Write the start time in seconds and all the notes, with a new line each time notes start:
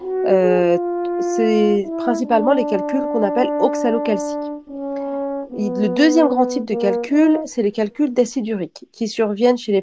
0.00 F#4
0.40 G#4
0.59 F4
1.82 E4
2.22 D4
4.67 C#4
5.49 B3
6.68 A#3
7.08 D#4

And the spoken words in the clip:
Euh, c'est principalement les calculs qu'on appelle oxalocalciques. Le deuxième grand type de calcul, c'est les calculs d'acide urique qui surviennent chez les